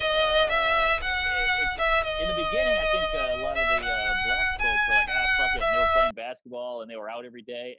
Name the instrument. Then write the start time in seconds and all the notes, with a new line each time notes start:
violin
0.00 D#5
0.49 E5
1.01 F#5
1.78 E5
2.03 D#5
3.54 E5
3.82 F#5
4.58 G#5
5.07 F#5
5.60 E5